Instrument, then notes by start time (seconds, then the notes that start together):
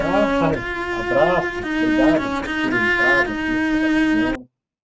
cello
0.00 C#4
0.53 F4
1.62 D#4
2.17 C#4
2.46 D#4
2.71 F4
3.25 D#4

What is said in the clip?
Ah, Thay, abraço, obrigado por ter entrado aqui, o Sebastião.